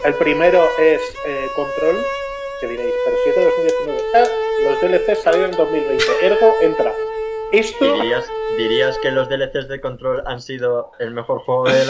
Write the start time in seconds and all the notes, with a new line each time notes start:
0.00 B4
1.14 C#5
2.77 B4
3.87 A4
5.25 G#4
5.51 A4
7.71 A#4
8.26 A4